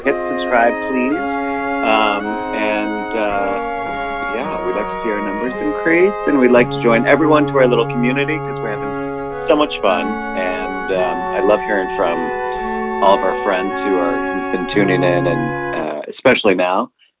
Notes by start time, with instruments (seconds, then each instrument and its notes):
0.00 double bass C4, saxophone F4, viola G#4, trumpet D#5
0.59 saxophone D#4
1.11 double bass C#4, saxophone C#4, trumpet F5
2.19 double bass C4, saxophone D#4, trumpet F#5
3.28 double bass A#3, saxophone C#4, viola C#5, trumpet F5
3.88 double bass G#3
4.41 double bass F#3, saxophone A#4, trumpet D#5
5.48 double bass G#3, saxophone G#4, viola C5
6.56 double bass C#3, viola C#5, trumpet F5
8.77 double bass C#4
9.30 double bass B3
9.84 double bass A3, saxophone C#4, trumpet F#5
10.37 double bass G#3
10.92 double bass F#3, saxophone F#4, trumpet A5
12.04 double bass G#3, viola B4
12.58 double bass A3, viola C#5
13.10 double bass B3
13.66 double bass C#4, trumpet G#5
14.73 double bass C#3, saxophone F4
15.31 viola B4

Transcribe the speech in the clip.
Hit subscribe, please. Um, and uh, yeah, we'd like to see our numbers increase, and we'd like to join everyone to our little community because we're having so much fun. And um, I love hearing from all of our friends who are who've been tuning in, and uh, especially now